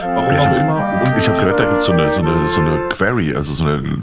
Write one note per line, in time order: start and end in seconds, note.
0.00 0.74 F3
0.00 0.75 C4
0.00 0.73 A4
0.00 0.74 F5
0.73 1.11 G3
0.73 1.12 A#3
0.73 1.47 G4
0.73 1.49 D#5
1.11 1.46 A3
1.11 1.49 C4
1.46 2.20 A#3
1.46 1.86 D4
1.46 1.87 F4
1.46 2.23 D5
1.87 2.21 D#4
1.87 2.21 G4
2.20 2.94 F3
2.20 2.95 F4
2.20 2.95 A4
2.20 2.98 C5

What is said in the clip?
warum Ich auch hab- immer. Und ich habe gehört, da gibt es so eine, so, eine, so eine Query, also so eine